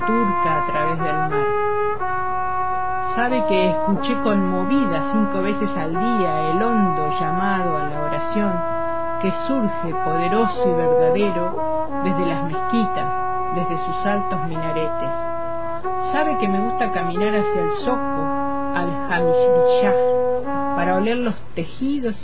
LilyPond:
\new Staff \with { instrumentName = "trombone" } { \time 4/4 \tempo 4 = 91 f'4. fis'8 gis'4 fis'4~ | fis'4 dis'4 cis'2~ | cis'4 fis'2. | e'2. fis'4 |
b4 e'8 dis'8 cis'4 fis'4~ | fis'2 e'2 | fis'2 gis'4 cis'4~ | cis'4 b2 cis'4 | }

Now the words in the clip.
turca a través del mar. Sabe que escuché conmovida cinco veces al día el hondo llamado a la oración que surge poderoso y verdadero desde las mezquitas, desde sus altos minaretes. Sabe que me gusta caminar hacia el Zoco, al Hamishbishah, para oler los tejidos